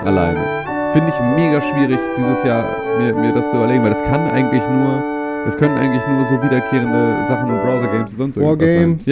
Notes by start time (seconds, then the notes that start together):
0.00 D3 A4 F#5
0.07 D4
0.34 E4 G5
0.65 D4 F#4 D5 A5
0.97 C#4
1.28 B3
1.58 D4 C#5
1.88 E4 G4 B4 G5
2.21 D4 F#4
2.51 C#4 E4 A4
2.83 A3 C#4
3.12 D4 F#5
5.60 C#4 E4 A5
6.40 G5
6.83 D4 F#5
7.45 G3 B4 E5
7.79 C#4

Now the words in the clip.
alleine. Finde ich mega schwierig, dieses Jahr mir, mir das zu überlegen, weil das kann eigentlich nur, das können eigentlich nur so wiederkehrende Sachen und Browser-Games und sonst irgendwas Wargames. sein.